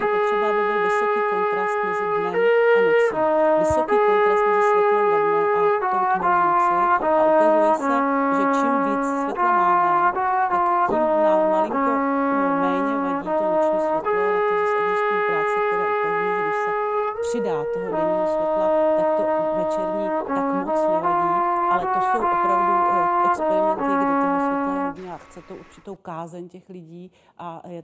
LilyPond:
\new Staff \with { instrumentName = "trombone" } { \time 4/4 \tempo 4 = 77 gis'2. ais'4 | dis'4 gis'2~ gis'8 fis'8 | f'4 dis'4 cis'2 | f'4 fis'8 f'8 dis'4 cis'4~ |
cis'4 dis'4 gis'2~ | gis'2 ais'4 dis'4~ | dis'2 cis'8 dis'8 f'4 | fis'8 f'4. dis'8 cis'4. | }